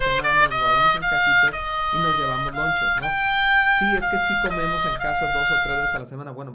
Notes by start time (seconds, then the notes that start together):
0.00 C5
0.23 D5
0.50 D#5
1.01 F5
1.52 D#5
2.53 F5
3.01 G5
4.01 F5
4.49 D#5
4.99 F5